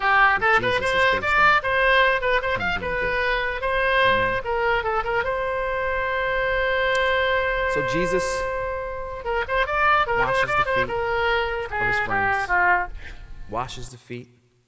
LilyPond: \new Staff \with { instrumentName = "oboe" } { \time 4/4 \tempo 4 = 149 g'4 a'8 b'8 c''4 d''4 | c''4. b'8 c''8 f''8 b'4~ | b'4 c''2 ais'4 | a'8 ais'8 c''2.~ |
c''1~ | c''2. ais'8 c''8 | d''4 ais'8 c''8 d''8 c''8 ais'4~ | ais'4 gis'4 g'4 f'4 | }